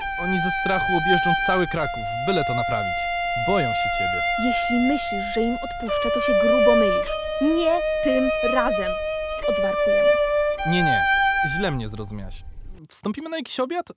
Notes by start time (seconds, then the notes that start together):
0.00 G5
1.79 F5
5.88 D5
7.06 D#5
9.42 D5
10.57 G5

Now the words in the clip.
oni ze strachu objeżdżą cały Kraków, byle to naprawić. Boją się ciebie. Jeśli myślisz, że im odpuszczę, to się grubo mylisz. Nie tym razem. Odwarkuję mu. Nie, nie, źle mnie zrozumiałaś. Wstąpimy na jakiś obiad?